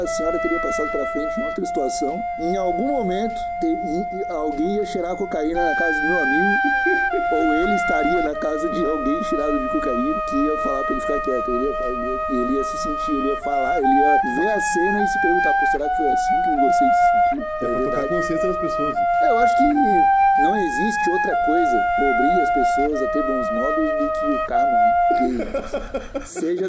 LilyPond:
\new Staff \with { instrumentName = "flute" } { \time 4/4 \tempo 4 = 76 e''2 f''2~ | f''2. g''4~ | g''4 f''4. dis''4.~ | dis''1~ |
dis''4 f''8 g''8 gis''4 g''4 | fis''4 f''4 dis''2 | f''4 g''4 gis''4 f''4~ | f''4 dis''2 f''4 | }